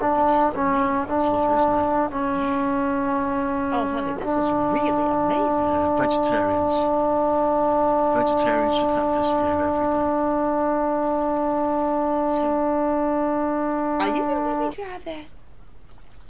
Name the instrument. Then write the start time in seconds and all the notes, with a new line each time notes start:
trombone
0.00 D4
0.55 C#4
1.07 D4
2.10 C#4
4.22 D4